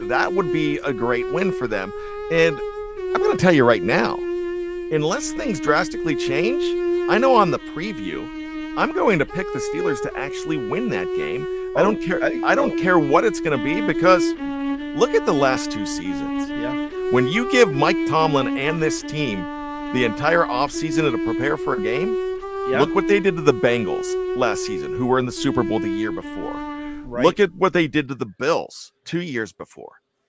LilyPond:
\new Staff \with { instrumentName = "viola" } { \time 4/4 \tempo 4 = 71 f'4 fis'4 gis'4. fis'8 | f'2 dis'4 f'4~ | f'4 dis'2 gis'4 | fis'2 e'2 |
d'8 e'8 cis'8 d'4. cis'8 d'8 | fis'8 g'8 e'8 cis'8 d'16 e'16 d'4.~ | d'8 e'4 fis'4 g'8 e'8 fis'8~ | fis'2 e'4 d'4 | }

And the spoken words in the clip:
That would be a great win for them. And I'm going to tell you right now, unless things drastically change, I know on the preview, I'm going to pick the Steelers to actually win that game. Oh, I don't care. I, I don't oh. care what it's going to be because look at the last two seasons. Yeah. When you give Mike Tomlin and this team the entire offseason to prepare for a game, yeah. look what they did to the Bengals last season, who were in the Super Bowl the year before. Right. Look at what they did to the Bills two years before.